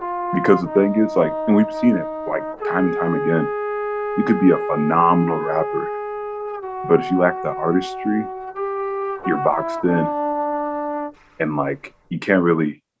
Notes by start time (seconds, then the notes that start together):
0.00 F4
0.64 D#4
2.60 G#4
6.61 F#4
8.55 G4
9.23 F#4
9.51 E4
9.84 D4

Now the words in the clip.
because the thing is like and we've seen it like time and time again you could be a phenomenal rapper but if you lack the artistry you're boxed in and like you can't really